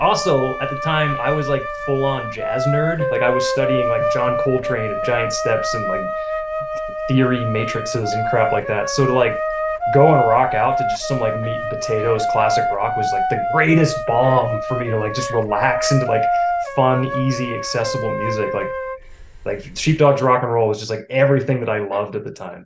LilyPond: \new Staff \with { instrumentName = "flute" } { \time 4/4 \tempo 4 = 101 d''1 | e''4 c''4 d''4. dis''16 d''16 | dis''1~ | dis''4. f''4 cis''4 dis''8~ |
dis''8 f''4 fis''8 f''8 dis''4.~ | dis''8 f''4 fis''4 f''8 dis''4~ | dis''4 cis''4 dis''4 f''4 | cis''2 c''2 | }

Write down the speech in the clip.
Also, at the time, I was like full on jazz nerd. Like I was studying like John Coltrane and Giant Steps and like theory matrices and crap like that. So to like go and rock out to just some like meat and potatoes classic rock was like the greatest bomb for me to like just relax into like fun, easy, accessible music. Like like Sheepdogs rock and roll was just like everything that I loved at the time.